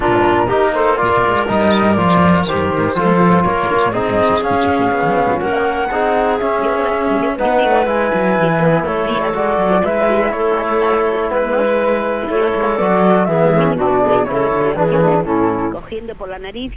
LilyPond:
<<
  \new Staff \with { instrumentName = "flute" } { \time 4/4 \tempo 4 = 122 ais'4. c''8 d''4 dis''4 | d''4 c''2 cis''4 | dis''4 f''2 fis''4~ | fis''4 e''2 fis''4 |
gis''2 cis''4 d''4 | e''4 cis''2 b'4~ | b'4 cis''4 d''4 e''4 | d''4 cis''4 b'4 a'4 | }
  \new Staff \with { instrumentName = "clarinet" } { \time 4/4 f'4 g'8 a'8 ais'2~ | ais'2 a'4 ais'4 | gis'2. ais'4 | gis'2. b'4~ |
b'2 a'2 | b'4 a'2 b'4~ | b'4 a'2 gis'4 | fis'8 gis'8 a'4 gis'4 e'4 | }
  \new Staff \with { instrumentName = "trombone" } { \time 4/4 d'4 dis'4 f'4 dis'4 | f'4 g'4 f'2 | dis'4 cis'2. | dis'4 cis'2 dis'4 |
e'2. fis'4 | e'1~ | e'2 fis'4 b8 cis'8 | d'4 e'4 d'16 cis'16 d'8 cis'4 | }
  \new Staff \with { instrumentName = "cello" } { \time 4/4 ais,4 ais4. gis8 g4 | f4 dis4 f4 ais4 | c'4 cis'4 b4 ais4 | c'4 cis'2 b8 a8 |
gis8 fis8 e4 a4 gis8 fis8 | gis4 a2 gis4~ | gis4 a8 gis8 fis4 e4 | b,4 cis8 d8 e4 a,4 | }
>>